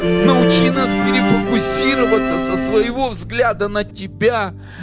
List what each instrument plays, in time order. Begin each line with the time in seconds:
0.00 cello F3, viola F4, violin A4 D5
0.35 viola E4
0.72 cello G3, viola D4, violin G4 F5
1.45 viola C4, cello C4, violin E5